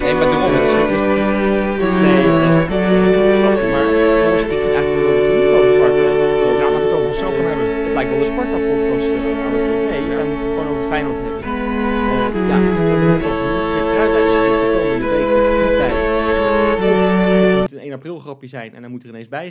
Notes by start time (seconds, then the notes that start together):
0.00 B3 D4 F#4 B4
0.44 A3
0.88 G3 G4
1.79 F#3 E4 C#5
2.23 E3
2.68 F#3 F#4 A4 D5
3.14 G3
3.55 A3 E4 C#5
4.49 D3 F#4 D5
7.15 A3 C#4 E5
11.42 G#3 B3 B4
12.32 F#3 E4 G#4
12.75 E3
13.19 A3 A4 C#5
14.99 G#3 B4
15.88 A3 A4 C#5
16.37 G#3
16.77 F#3 F#4 D5